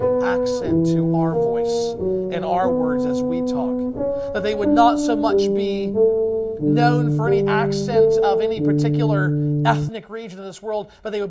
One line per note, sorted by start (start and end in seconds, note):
0.00 0.65 B3
0.67 1.32 E3
1.32 1.98 A#3
1.99 2.62 F#3
2.62 3.94 B3
3.96 4.62 C#4
4.63 5.27 D4
5.27 5.93 G3
5.93 6.59 A3
6.59 7.25 D3
7.25 7.91 G3
7.91 8.56 A3
8.56 9.88 D3